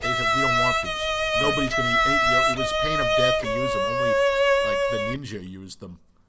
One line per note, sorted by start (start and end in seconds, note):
0.02 0.84 E5
0.84 1.69 D#5
1.70 2.56 E5
2.56 3.42 D#5
3.44 5.15 C#5